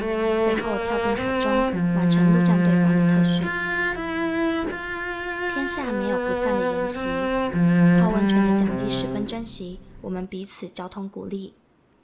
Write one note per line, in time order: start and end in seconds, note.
0.00 0.57 A3
0.60 1.17 A#3
1.17 1.72 C4
1.72 3.42 F3
3.42 3.95 F4
3.95 4.66 E4
4.70 5.82 F4
5.82 6.94 B3
6.94 7.51 C4
7.53 8.09 F3
8.10 8.67 G3
8.68 9.24 C3